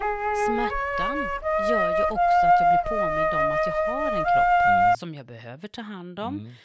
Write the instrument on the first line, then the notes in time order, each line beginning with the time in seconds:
flute
0.00 G#4
0.69 C#5
1.41 D#5
2.14 F5
2.83 D#5
4.24 F5